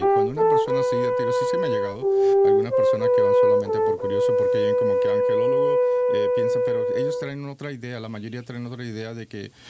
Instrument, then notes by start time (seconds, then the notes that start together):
horn
0.00 G4
0.36 A4
0.66 B4
2.00 G4
2.70 C5
2.98 B4
3.65 A4
3.99 B4